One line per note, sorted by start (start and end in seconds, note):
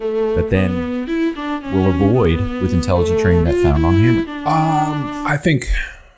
0.00 0.53 A3
0.54 1.07 B3
1.07 1.34 E4
1.35 1.61 D4
1.61 2.14 C#4
2.14 2.94 B3
2.94 3.46 A3
3.46 3.73 F4
3.75 4.26 E4
4.26 5.33 D4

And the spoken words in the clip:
that then will avoid with intelligent training that found on Hammer? Um, I think